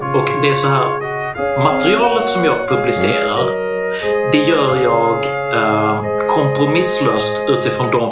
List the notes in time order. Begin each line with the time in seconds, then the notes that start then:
0.00 C#3 F4 G#4 C#5
1.00 F#4 D#5
1.34 C#4 G#4 C#5 F5
1.69 C4
2.00 A#3 F#4 F#5
2.68 G#3 G#4 F5
3.34 F#3 A#4 D#5
4.00 G#3 G#4 C5
4.67 C#3 C#5 F5
6.00 G#3 C5 D#5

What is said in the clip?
Och det är så här, materialet som jag publicerar mm. Det gör jag eh, kompromisslöst utifrån de